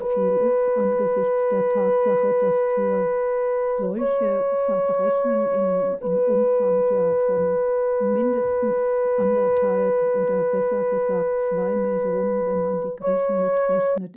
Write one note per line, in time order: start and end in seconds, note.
0.00 3.98 B4
3.98 5.98 C#5
6.01 13.00 B4
13.00 13.98 C#5